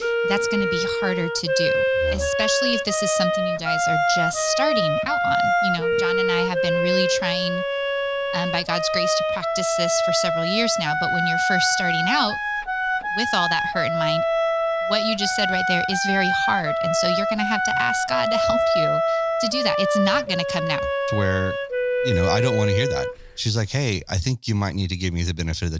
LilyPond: \new Staff \with { instrumentName = "clarinet" } { \time 4/4 \tempo 4 = 83 ais'2 c''4 cis''4 | dis''4 f''4 dis''4 f''4 | ais'4 c''4 cis''2 | dis''4 e''2 fis''4~ |
fis''4 gis''8 fis''8 gis''4 e''4~ | e''4 fis''4 g''4 e''4 | fis''4 e''2 d''4 | cis''2 b'2 | }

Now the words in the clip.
that's going to be harder to do, Yeah. especially if this is something you guys are just starting out on. You know, Jon and I have been really trying, um, by God's grace, to practice this for several years now. But when you're first starting out with all that hurt in mind, what you just said right there is very hard. And so you're going to have to ask God to help you to do that. It's not going to come now. to where, you know, I don't want to hear that. She's like, hey, I think you might need to give me the benefit of the